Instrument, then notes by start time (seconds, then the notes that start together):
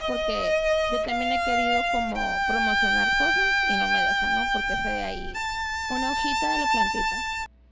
violin
0.00 D#5
1.08 F5
2.14 G5
5.34 A5